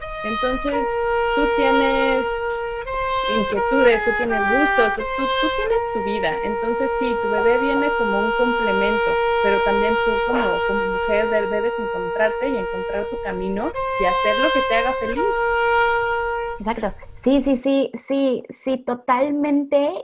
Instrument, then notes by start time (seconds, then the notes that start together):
oboe
0.00 D#5
0.72 A#4
2.85 C5
3.55 A#4
3.90 G#4
4.29 G4
4.98 C5
5.69 A#4
13.73 C5
15.16 A#4